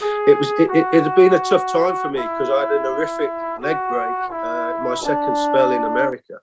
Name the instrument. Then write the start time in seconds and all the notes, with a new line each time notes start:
trombone
0.00 G#4
0.68 F#4
2.16 E4
3.61 F#4
4.30 E4
5.04 D4